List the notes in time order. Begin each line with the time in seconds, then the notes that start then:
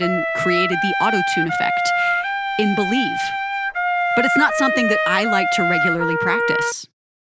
0.00 E5
0.71 G5
1.48 F5
2.23 G5
3.74 F5
4.48 D#5
5.23 F5
5.99 A#4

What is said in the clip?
and created the auto tune effect in Believe. But it's not something that I like to regularly practice.